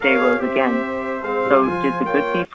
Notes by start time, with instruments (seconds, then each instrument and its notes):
0.00 tuba A#3, trombone A#4, horn C#5, trumpet F5
0.18 trombone G#4
0.38 tuba C4, trombone G4, horn C5, trumpet E5
1.22 tuba G#3, trombone C4, trumpet F5
1.45 tuba G3
1.62 tuba F3, trombone F4, trumpet G#5
2.04 tuba A#3, horn C#5, trumpet G5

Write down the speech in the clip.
day rose again. So did the good thief